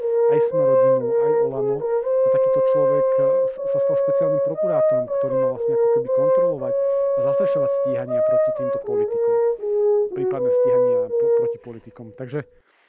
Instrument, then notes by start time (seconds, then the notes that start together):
horn
0.00 A#4
0.50 C5
1.00 A#4
1.53 G#4
1.80 A#4
2.03 C5
3.56 C#5
4.54 D#5
5.06 C#5
5.28 C5
5.56 A#4
6.05 C5
6.58 C#5
8.07 D#5
8.56 C#5
8.84 G#4
9.07 A#4
9.58 G#4
10.10 F#4
10.35 B4
11.09 A#4